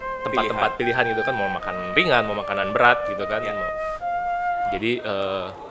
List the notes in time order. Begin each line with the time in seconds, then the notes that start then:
0.00 C5
0.80 G5
1.59 D#5
2.39 D5
3.17 D#5
3.99 F5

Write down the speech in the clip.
tempat-tempat pilihan. gitu kan, mau makan ringan, mau makanan berat gitu kan, Ya. mau Jadi eh,